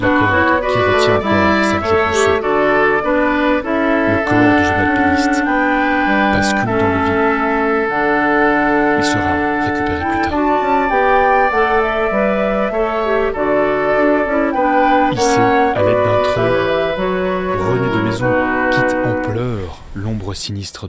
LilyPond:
<<
  \new Staff \with { instrumentName = "flute" } { \time 4/4 \tempo 4 = 99 b'8 cis''8 d''4 e''2 | d''2 e''4 fis''4~ | fis''4 g''2 e''4~ | e''4 fis''2.~ |
fis''8 g''8 a''4 g''4 fis''8 e''8~ | e''2 d''2 | g''4 fis''4 d''4 e''16 cis''16 e''8 | cis''2 b'2 | }
  \new Staff \with { instrumentName = "oboe" } { \time 4/4 fis'4 b'4 d''4 cis''4 | a'4 b'4 a'2~ | a'4 b'2 a'4~ | a'1~ |
a'4 d''2.~ | d''4 cis''4 a'2 | b'4 cis''4 b'2~ | b'4 ais'4 fis'2 | }
  \new Staff \with { instrumentName = "clarinet" } { \time 4/4 d'8 e'8 fis'4 e'4 a'8 g'8 | fis'4 d'4 e'4 d'4~ | d'2. cis'4~ | cis'4 d'2.~ |
d'8 e'8 fis'4 g'4 a'4 | b'4 a'8 g'8 fis'4. e'8 | d'4 cis'4 fis'4 g'4 | fis'4. e'8 dis'2 | }
  \new Staff \with { instrumentName = "bassoon" } { \time 4/4 b4. a8 g4 a4 | d4 b4 cis'4 d'4 | cis'4 b4 g4 a4~ | a4 d2.~ |
d4 d'8 cis'8 b4 a4 | g4 a4 d4 d'8 cis'8 | b4 ais4 b4 e4 | fis4 fis,4 b,2 | }
>>